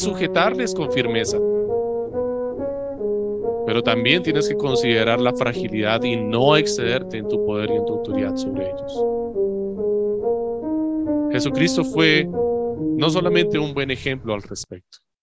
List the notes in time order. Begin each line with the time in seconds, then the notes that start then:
0.00 F#3
0.85 B3
1.04 A#3
1.26 G#3
1.68 A#3
2.12 B3
2.57 C#4
2.97 G#3
3.43 A#3
3.83 B3
4.25 G#3
4.70 A#3
5.10 B3
5.54 F#3
5.96 B3
6.37 G#3
6.80 F#3
7.22 G#3
7.66 A#3
8.10 C4
8.53 C#4
8.94 A#3
9.33 G3
9.76 G#3
10.21 A#3
10.62 D#4
11.06 D4
11.49 C4
11.91 G#3
12.11 F3
12.33 A#3
12.76 D#3
13.21 G#3